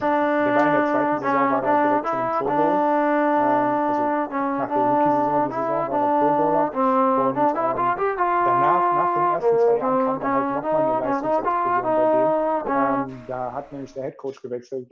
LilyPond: \new Staff \with { instrumentName = "trombone" } { \time 4/4 \tempo 4 = 147 d'2. cis'4 | d'4 e'4 d'2~ | d'2~ d'8 cis'4 d'8~ | d'4. e'4 d'4.~ |
d'8 c'4. d'8 e'8 f'8 g'8 | f'2. ais4 | c'4 cis'4 dis'4 cis'8 dis'8 | f'4 dis'2 cis'4 | }